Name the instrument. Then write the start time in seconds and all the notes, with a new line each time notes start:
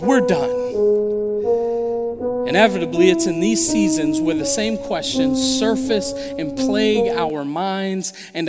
tuba
0.01 B3
0.72 G#3
1.43 A#3
2.20 B3
2.93 E4
3.68 D#4
4.37 C#4
5.14 C4
5.86 C#4
6.57 C4
6.94 A#3